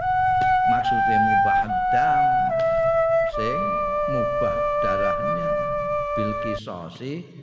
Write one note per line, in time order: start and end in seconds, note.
0.00 0.82 F#5
0.83 1.65 G5
1.67 2.49 F#5
2.49 3.31 E5
3.32 6.59 D5